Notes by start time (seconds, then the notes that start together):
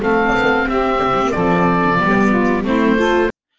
0.00 A3 C4 A4 F5
0.34 B3
0.66 C4 G4 E5
1.31 F3 A4 D5
1.98 G3 B3 G4
2.28 F4
2.64 A3 C4 E4 C5
2.97 F4 A4